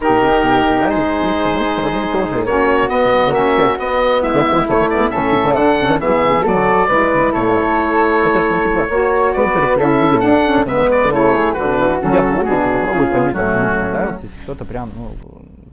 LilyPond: <<
  \new Staff \with { instrumentName = "oboe" } { \time 4/4 \tempo 4 = 135 ais'2 c''2~ | c''4. cis''4 dis''4 e''8~ | e''8 dis''4 e''4 cis''8 d''8 e''8~ | e''8 fis''4 e''4 d''4.~ |
d''8 cis''2.~ cis''8~ | cis''4 d''4 e''4 fis''4 | e''8 d''8 cis''4 b'4 a'4 | gis'2 fis'2 | }
  \new Staff \with { instrumentName = "flute" } { \time 4/4 g'2 gis'2~ | gis'4. fis'2~ fis'8~ | fis'4. e'2 a'8~ | a'4. gis'4 a'4 b'8~ |
b'8 a'2.~ a'8 | cis''4 b'4 a'2 | b'4 a'8 gis'8 fis'2~ | fis'4 f'4 cis'2 | }
  \new Staff \with { instrumentName = "saxophone" } { \time 4/4 dis'1~ | dis'4. cis'4 b4 cis'8~ | cis'8 b2 a8 b8 cis'8~ | cis'8 d'8 cis'8 b4 fis'4 e'8~ |
e'1 | fis'2 e'4 d'8 cis'8 | b4 e'4 d'4 cis'4 | d'4 cis'8 b8 a2 | }
  \new Staff \with { instrumentName = "bassoon" } { \time 4/4 dis2 gis2~ | gis4. ais4 b4 ais8~ | ais8 b4 gis4 a4 a,8~ | a,8 d4 e4 fis4 gis8~ |
gis8 a2.~ a8 | ais4 b4 cis'4 d'4 | gis4 a4 d8 e8 fis4 | b,4 cis4 fis2 | }
>>